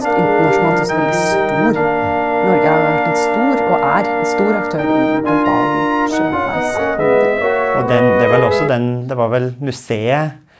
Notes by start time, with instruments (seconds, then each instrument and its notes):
0.00 tuba A#3, trombone D4, horn A#4, trumpet F5
0.22 tuba G#3
0.46 tuba G3
0.67 tuba F3
0.87 tuba D#3, trombone D#4, trumpet G5
1.10 tuba F3
1.30 tuba G3
1.54 tuba D#3
1.74 tuba A#3, trombone D4, trumpet F5
4.77 trombone D#4, tuba D#4, trumpet G5
5.23 tuba D4, trombone F4, trumpet G#5
5.44 trumpet A#5
6.08 tuba D#4, trombone D#4, trumpet F#5
6.32 tuba C#4, trombone F4
6.51 tuba B3, trombone D#4, horn D#5
6.77 tuba A#3, trombone C#4
6.96 tuba G#3, trombone B3, trumpet E5
7.40 tuba A#3, trombone F#4, horn C#5
7.81 tuba B3, horn B4, trumpet D#5
8.28 tuba A#3, trombone G#4
8.48 tuba G#3, trumpet E5